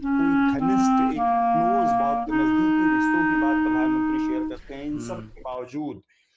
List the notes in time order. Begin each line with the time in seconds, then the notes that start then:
0.00 C#4
0.57 C4
1.14 A#3
2.26 D#4